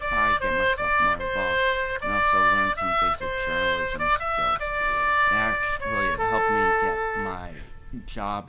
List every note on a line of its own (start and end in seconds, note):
0.00 0.40 D5
0.40 0.76 C5
0.76 1.16 D5
1.19 1.99 C5
2.01 2.76 D5
2.76 3.16 E5
3.20 3.98 C5
3.98 4.18 D5
4.19 4.59 E5
4.59 5.79 D5
5.80 6.18 C#5
6.18 7.38 A4